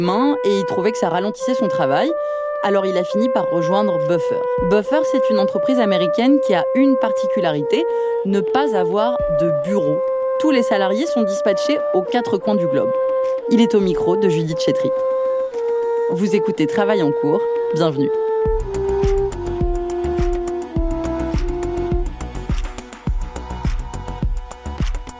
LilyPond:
\new Staff \with { instrumentName = "horn" } { \time 4/4 \tempo 4 = 87 b'2 c''4 d''4~ | d''8 c''4. b'4 c''4 | d''4 c''2 ais'4 | a'4 d''4 c''2 |
d''4. ais'8 c''4. ais'8 | a'4 c''4. ais'4 a'8 | ais'2 a'4 g'4 | f'2 e'4 f'4 | }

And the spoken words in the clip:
mains et il trouvait que ça ralentissait son travail. Alors il a fini par rejoindre Buffer. Buffer, c'est une entreprise américaine qui a une particularité, ne pas avoir de bureau. Tous les salariés sont dispatchés aux quatre coins du globe. Il est au micro de Judith Chetry. Vous écoutez Travail en cours, bienvenue.